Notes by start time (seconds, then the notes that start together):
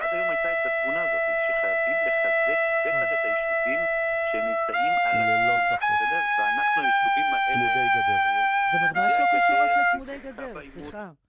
0.00 E5
4.72 F5
5.80 G#5
6.82 G5
8.94 F5